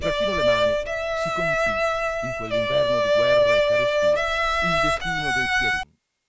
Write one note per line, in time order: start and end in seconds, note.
0.02 0.85 D5
0.85 2.50 E5
2.50 4.16 D5
4.16 4.99 E5
5.00 5.83 F#5